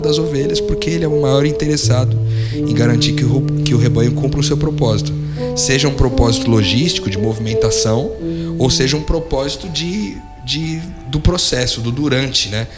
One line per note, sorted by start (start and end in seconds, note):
0.00 0.36 A3
0.38 1.07 G#3
1.07 1.79 A3
1.82 2.51 A2
2.51 5.36 D3
5.36 6.07 B3
6.08 6.78 C4
6.78 7.13 F#3
7.13 7.49 G#3
7.50 8.18 A3
8.18 8.90 E3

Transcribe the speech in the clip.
das ovelhas, porque ele é o maior interessado em garantir que o, que o rebanho cumpra o seu propósito. Seja um propósito logístico, de movimentação, ou seja um propósito de, de, do processo, do durante, né?